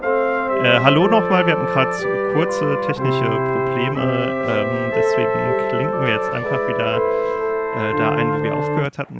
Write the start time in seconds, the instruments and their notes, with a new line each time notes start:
0.00 tuba A3, trombone C4, horn C5, trumpet F5
0.49 tuba G3, trumpet E5
0.99 tuba F3, trombone A4, trumpet D5
1.98 tuba G3, trombone G4, horn B4
2.47 trombone F4
2.96 tuba C3, trombone E4, horn G4, trumpet C5
3.94 tuba C4, trombone G4, horn C5, trumpet E5
4.43 tuba B3
4.91 tuba A3, trombone A4
5.44 tuba G3
5.91 tuba F#3, trumpet D5
6.41 tuba G#3, trombone E4, horn B4
6.91 tuba A3, trumpet C5
7.39 horn A4
7.89 tuba D3, trombone F4
8.40 trombone D4